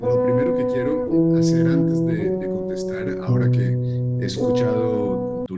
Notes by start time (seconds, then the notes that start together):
0.01 B3
1.09 E3
2.18 F#3
3.27 B2
4.39 B3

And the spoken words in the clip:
lo primero que quiero hacer antes de, contestar, ahora que he escuchado tu